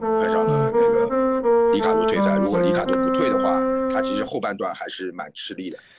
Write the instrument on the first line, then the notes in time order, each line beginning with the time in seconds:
bassoon
0.00 A3
0.71 A#3
1.08 C4
1.42 A#3
1.78 A3
2.13 G3
2.51 F3
2.83 C4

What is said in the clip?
碰上了那个里卡多退赛。如果里卡多不退的话，他其实后半段还是蛮吃力的，